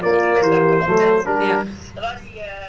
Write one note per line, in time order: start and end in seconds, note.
0.00 0.84 A#3
0.00 0.42 A#3
0.00 0.41 F4
0.00 0.42 D5
0.42 0.83 E3
0.42 0.84 G4
0.42 1.25 C5
0.85 1.26 F#3
0.85 1.24 A3
0.85 1.26 A4
1.24 1.67 G3
1.24 1.65 D4
1.24 1.67 G4
1.24 1.66 A#4